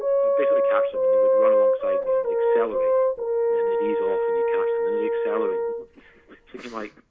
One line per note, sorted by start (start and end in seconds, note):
0.00 0.90 C#5
0.92 1.79 C5
1.79 2.02 C#5
2.05 2.24 C5
2.24 2.69 A#4
2.71 3.16 C5
3.18 5.88 A#4